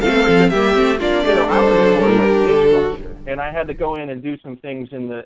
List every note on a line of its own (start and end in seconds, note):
0.00 0.25 A3
0.00 0.52 C4
0.00 0.51 A4
0.00 0.49 F5
0.28 0.52 F3
0.49 0.76 G3
0.49 0.74 A#3
0.49 0.99 G4
0.49 0.97 E5
0.74 1.00 A3
0.74 0.98 C4
0.99 1.24 A#3
0.99 2.94 D4
0.99 1.24 F4
0.99 1.50 D5
1.24 1.48 A3
1.24 1.48 G4
1.48 1.72 G3
1.48 2.21 A4
1.48 1.99 C5
1.72 1.96 F#3
1.99 2.43 G3
1.99 2.47 A#4
2.21 2.70 G4
2.43 2.92 D3
2.43 2.96 A4
2.71 2.95 F#4